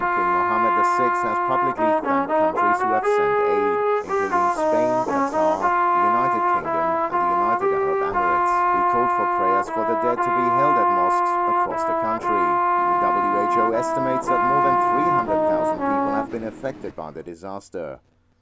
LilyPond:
\new Staff \with { instrumentName = "trombone" } { \time 4/4 \tempo 4 = 118 f'2.~ f'8 dis'8 | cis'8 dis'8 f'8 fis'8 gis'2 | g'8 f'8 dis'4 cis'8 dis'8 f'4~ | f'4 e'4 f'4 g'4 |
f'2. e'4 | f'2. e'4 | f'2. e'4 | f'2 dis'4 cis'4 | }